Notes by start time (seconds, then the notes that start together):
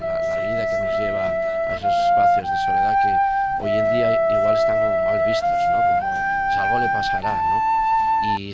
0.00 E5
1.81 F5
2.41 G5
3.61 E5
5.40 F5
6.00 G5
7.21 A5